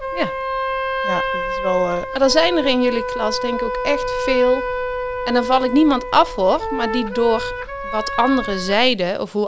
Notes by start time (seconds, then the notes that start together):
0.00 C5
2.24 B4
6.59 A4
7.10 B4
7.67 C#5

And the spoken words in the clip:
Ja. Ja, dat is wel... eh, Maar dan zijn er in jullie klas denk ik ook echt veel. En dan val ik niemand af hoor, maar die door wat anderen zeiden, of hoe